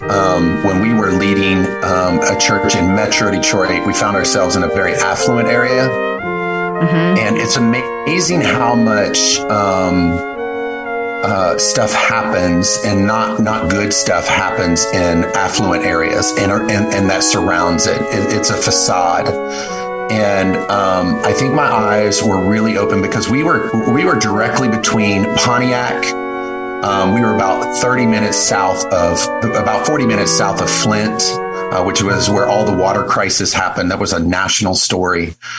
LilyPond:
<<
  \new Staff \with { instrumentName = "trumpet" } { \time 4/4 \tempo 4 = 58 dis''4 d''4 f''4 g''4~ | g''4 f''8 dis''8 f''8 dis''8 cis''4 | dis''4 f''4 fis''8 f''8 dis''4~ | dis''4 e''2 fis''4 |
gis''4 e''4 fis''4. e''8 | d''4 e''4 cis''4. d''8 | e''4 fis''4 g''8 fis''8 e''4 | d''4 cis''8 d''16 e''16 cis''4 b'4 | }
  \new Staff \with { instrumentName = "horn" } { \time 4/4 ais'1 | dis''8 d''8 c''8 ais'8 a'4 ais'4 | gis'2 ais'4 c''4~ | c''4 cis''2 b'4~ |
b'4 cis''2 b'8 ais'8 | b'2 a'2 | b'4 fis'2 b'8 cis''8~ | cis''8 b'4 ais'16 gis'16 ais'4 fis'4 | }
  \new Staff \with { instrumentName = "trombone" } { \time 4/4 g'2 d'4 dis'8 f'8 | g'4 c'4 f'2 | dis'4 cis'2 gis'4~ | gis'2 a'4 fis'4 |
e'8 fis'8 gis'4 cis'4 fis'4~ | fis'4 e'2 fis'4 | e'4 cis'4 d'4. cis'8 | d'8 fis'8 g'8 cis'8 fis'8 e'8 dis'4 | }
  \new Staff \with { instrumentName = "tuba" } { \time 4/4 dis4 g4 ais4 dis'8 d'8 | c'8 ais8 a8 g8 f4 ais4 | c'4 cis'4 ais4 gis4~ | gis4 cis'2 dis'4 |
e'8 dis'8 cis'8 b8 ais8 gis8 fis4 | b8 a8 gis4 a4 gis8 fis8 | gis4 ais4 b4 gis8 ais8 | b4 e4 fis4 b,4 | }
>>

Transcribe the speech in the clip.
Um, when we were leading um, a church in Metro Detroit, we found ourselves in a very affluent area, And it's amazing how much um, uh, stuff happens and not not good stuff happens in affluent areas and and, and that surrounds it. it. It's a facade. And um, I think my eyes were really open because we were we were directly between Pontiac. Um, we were about 30 minutes south of about 40 minutes south of Flint, uh, which was where all the water crisis happened. That was a national story,